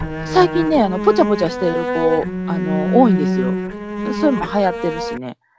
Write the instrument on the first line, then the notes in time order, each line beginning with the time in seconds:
cello
0.00 D#3
0.73 G#3
1.46 B3
2.22 F#3
3.69 G#3
4.44 A#3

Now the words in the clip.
最近ね、あの、ポチャポチャしてる子、あの、多いんですよ。それも流行ってるしね。